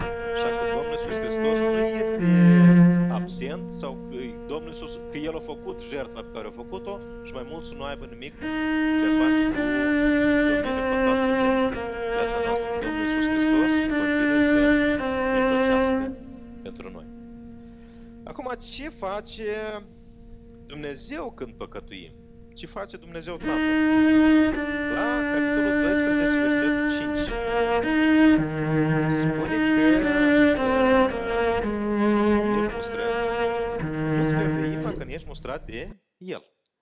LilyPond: \new Staff \with { instrumentName = "cello" } { \time 4/4 \tempo 4 = 55 ais4 a4 f4 ais4~ | ais2.~ ais8. dis'16~ | dis'8. d'4 c'4 ais4 dis'16~ | dis'8. d'4 c'4 ais4~ ais16~ |
ais1~ | ais4. dis'4 d'4.~ | d'4 ais8 dis'8 dis4 dis'8 d'8 | c'8 ais8 gis4 ais4 dis4 | }